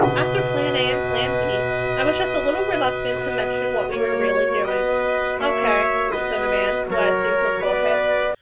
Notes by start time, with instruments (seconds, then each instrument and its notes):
0.00 double bass B2, saxophone F#4, trumpet B4, violin D#5
3.18 double bass B3
3.90 double bass A#3, trumpet C#5, violin C#5
4.64 double bass B3, trumpet B4, violin D#5
5.37 double bass A#3, trumpet C#5, violin E5
6.11 double bass B3, trumpet B4, violin D#5
6.87 double bass F#3, trumpet A#4, violin C#5
7.60 double bass B3, trumpet B4, violin D5